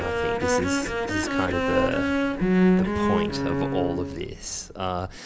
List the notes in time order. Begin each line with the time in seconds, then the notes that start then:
0.00 A#3
0.40 B3
0.63 C#4
0.86 A#3
1.08 D#4
1.27 C#4
1.51 C4
1.92 C#4
2.40 F#3
2.85 G#3
3.28 C#3